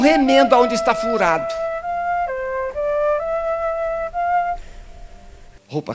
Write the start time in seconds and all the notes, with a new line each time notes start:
0.00 G5
0.25 F5
0.47 E5
1.82 F5
2.27 C5
2.74 D5
3.19 E5
4.12 F5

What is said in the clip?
remendo onde está furado. roupa